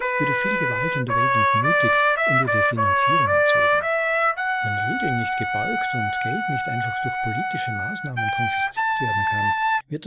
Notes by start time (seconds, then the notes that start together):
0.00 B4
1.08 C#5
1.62 D5
2.16 E5
2.46 D5
2.76 C#5
3.27 D5
3.82 E5
4.36 F#5
8.16 G5
8.76 A5